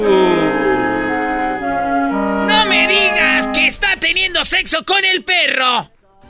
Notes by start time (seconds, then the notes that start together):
0.00 C4 D#4 G#4 D#5
0.50 G#5
1.06 F#5
1.59 C#4 F5
2.09 G3 A#4 D#5
2.63 G#3 C4 G#4
2.92 A#3
3.19 C4